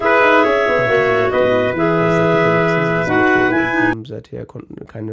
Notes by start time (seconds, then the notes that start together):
0.00 E4 G#4 B4 E5
0.21 D#4
0.43 C#4 C#5
0.68 B3
0.86 A#3 F#4
1.30 B3 B4 D#5
1.72 E3 G#4 E5
3.06 D#4 F#4 F#5
3.49 E4 G#5
3.73 D#4